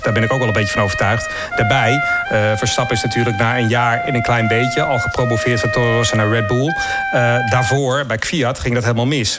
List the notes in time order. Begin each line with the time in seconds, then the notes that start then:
0.01 D#5
1.50 F5
2.24 G5
3.73 F5
5.15 D#5
6.66 G5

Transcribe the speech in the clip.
Daar ben ik ook wel een beetje van overtuigd. Daarbij, uh, Verstappen is natuurlijk na een jaar in een klein beetje... al gepromoveerd van Toro Rosso naar Red Bull. Uh, daarvoor, bij Fiat, ging dat helemaal mis.